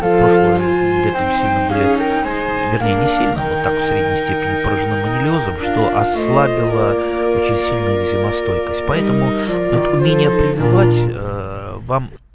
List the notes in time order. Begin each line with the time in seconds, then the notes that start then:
0.00 F3 F4 A4 F5
0.58 C5 G#5
1.13 C4 D#4 G5
1.69 C#4 G#4 F5
1.99 A#4 G5
2.23 G#3 C5 G#5
2.79 A#3 D4 A#4 F5
3.34 D#3 D#4 G5
5.01 D#4
5.59 D4 F4 F5
6.13 A3 C5 D#5
6.68 A#3 A#4 D5
8.91 G3 D#4 D#5
9.46 F3 F4 D5
9.76 D#3
9.99 F3 A4 C5
10.27 D#4
10.57 A#2 D4 F4 A#4